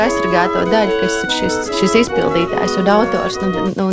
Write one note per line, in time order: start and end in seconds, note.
0.00 0.62 C#4
0.00 1.25 E4
0.00 0.83 G#4
0.00 0.42 C#5
0.43 0.64 E5
0.63 0.83 B3
0.63 1.67 F#5
0.83 1.24 A3
0.83 1.24 C#5
1.25 1.66 B3
1.25 1.66 D#4
1.25 1.47 B4
1.47 1.63 A4
1.63 2.08 C#4
1.63 2.07 E4
1.63 2.04 G#4
1.63 2.07 E5
2.06 2.48 A#3
2.06 2.49 C#4
2.06 3.69 F#4
2.06 2.28 F#5
2.29 2.46 E5
2.46 2.89 G#3
2.46 2.90 B3
2.46 2.88 D#5
2.89 3.30 F#3
2.89 3.32 A#3
2.89 3.33 C#5
3.32 3.51 B3
3.32 3.69 D#5
3.51 3.69 A#3
3.51 3.69 D#4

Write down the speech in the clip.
aizsargāto daļu, kas ir šis, šis izpildītājs un autors. Nu, nu,